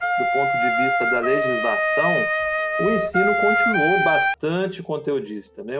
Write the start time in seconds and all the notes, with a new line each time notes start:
0.00 F5
1.22 D#5
3.13 F5
3.73 G5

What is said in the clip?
do ponto de vista da legislação, o ensino continuou bastante conteudista, né?